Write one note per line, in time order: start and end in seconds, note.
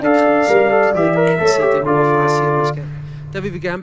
0.00 0.45 D4
0.00 0.48 A4
0.00 1.38 D5
0.00 0.94 F5
0.48 0.93 G3
0.48 0.70 A#4
0.70 0.93 A4
0.93 1.39 E3
0.93 1.15 G4
0.93 1.86 E5
1.15 1.38 A#4
1.38 1.82 A3
1.38 1.60 A4
1.38 1.86 C#5
1.60 1.83 G4
1.82 2.73 D3
1.82 2.75 F4
1.82 2.77 A4
1.82 2.77 D5